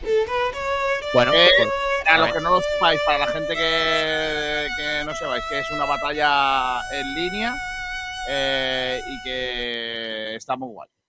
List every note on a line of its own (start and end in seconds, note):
0.04 0.27 A4
0.27 0.52 B4
0.53 1.01 C#5
1.01 1.52 D5
1.53 2.04 C#5
2.05 3.54 D5
3.54 4.05 E5
4.07 5.08 F#5
5.09 6.10 E5
6.14 9.65 F#5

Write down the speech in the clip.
Bueno, Eh, pues, Para A los que no lo sepáis, para la gente que, que no sepáis, que es una batalla en línea eh, y que está muy guay,